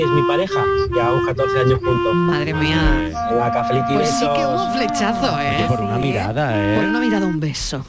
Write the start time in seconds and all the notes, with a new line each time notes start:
0.00 F4
0.48 G4
0.88 F4
1.35 G4
1.80 F4
2.49 D#4
3.10 A#3
6.49 D#4